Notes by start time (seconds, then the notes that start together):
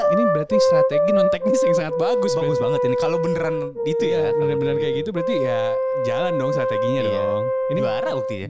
0.00 D5
0.49 C5
0.91 D5
1.40 C5
1.87 B4
3.75 A#4
5.13 C5